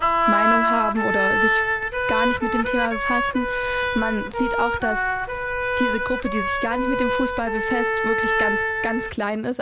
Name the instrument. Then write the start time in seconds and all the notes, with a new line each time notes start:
oboe
0.00 E4
0.95 A4
1.92 B4
2.40 A4
2.64 B4
2.90 C#5
3.34 B4
4.33 A#4
4.80 F#4
5.27 B4
6.23 C#5
6.69 B4
7.44 A4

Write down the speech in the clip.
Meinung haben oder sich gar nicht mit dem Thema befassen. Man sieht auch, dass diese Gruppe, die sich gar nicht mit dem Fußball befasst, wirklich ganz, ganz klein ist.